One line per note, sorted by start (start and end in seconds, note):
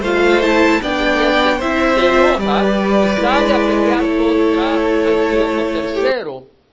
0.00 0.79 A3
0.00 0.42 F4
0.00 0.80 C5
0.00 0.42 F5
0.42 0.82 E4
0.42 0.81 A5
0.82 1.61 B3
0.82 1.61 D4
0.82 1.57 D5
0.82 1.61 G5
1.57 2.37 C4
1.57 1.97 E4
1.57 2.36 C5
1.57 2.39 E5
1.97 2.37 F4
2.37 3.16 G3
2.37 3.17 G4
2.37 3.99 B4
2.37 3.97 D5
3.17 3.97 G#3
3.17 6.12 E4
3.98 6.12 A3
3.98 5.94 A4
3.98 6.12 C#5
5.94 6.12 G4